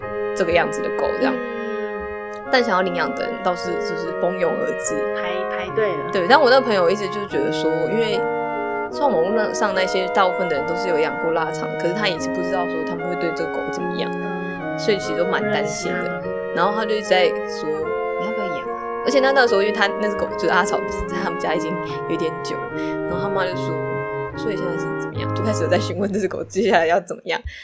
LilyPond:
<<
  \new Staff \with { instrumentName = "trumpet" } { \time 4/4 \tempo 4 = 74 dis''2. f''4~ | f''4 dis''2 cis''4~ | cis''4 fis''4 f''4 dis''4 | f''2 fis''4 dis''4 |
f''8 fis''8 gis''4 fis''4 f''4 | dis''2 f''4 cis''4 | dis''8 cis''8 c''4 cis''8 c''8 ais'4~ | ais'4 c''4 ais'4 gis'4 | }
  \new Staff \with { instrumentName = "horn" } { \time 4/4 c''2. cis''4~ | cis''2 c''4 gis'4~ | gis'4 ais'4. gis'8 fis'4 | b'4 ais'2 gis'4~ |
gis'2 dis''4. cis''8~ | cis''4 c''8 ais'8 c''4 ais'4~ | ais'4 gis'2. | g'4 gis'4 g'4 dis'4 | }
  \new Staff \with { instrumentName = "trombone" } { \time 4/4 gis'1 | ais'2 gis'8 fis'8 f'4~ | f'4 dis'4 d'4 dis'4~ | dis'4 d'4 dis'2 |
cis'2~ cis'8 c'16 ais16 gis8 gis'8 | ais'4 gis'4 f'2 | dis'2 cis'8 dis'8 f'4 | dis'2 cis'16 c'16 cis'8 c'4 | }
  \new Staff \with { instrumentName = "tuba" } { \time 4/4 gis2. cis'8 c'8 | ais8 gis8 fis4 gis4 cis4~ | cis4 dis4 ais4 b8 ais8 | gis4 ais4 dis4 c'4 |
cis'4 f4 dis8 gis8 cis8 f8 | fis4 gis4 a4 ais8 gis8 | g4 gis8 g8 f8 dis8 cis4 | dis8 cis8 c8 cis8 dis4 gis,4 | }
>>